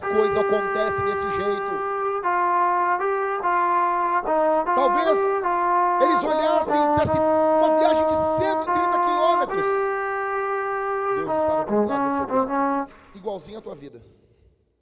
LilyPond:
\new Staff \with { instrumentName = "trombone" } { \time 4/4 \tempo 4 = 149 g'1~ | g'4. f'2 g'8~ | g'8 f'2 dis'4 f'8~ | f'8 g'4 f'2 dis'8~ |
dis'8 d'4 dis'2~ dis'8~ | dis'4. f'2 g'8~ | g'1 | dis'4 gis8 cis'4 c'8 cis'4 | }